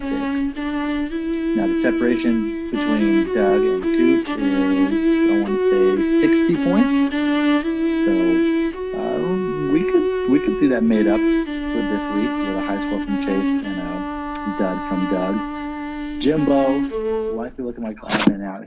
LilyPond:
\new Staff \with { instrumentName = "viola" } { \time 4/4 \tempo 4 = 110 cis'4 d'4 e'2~ | e'4 d'8 e'8 fis'4 e'8. d'16 | cis'4 e'4 fis'4 e'4 | cis'4 d'4 e'2 |
fis'1 | e'4 d'2. | cis'4 d'2.~ | d'2 cis'4 a4 | }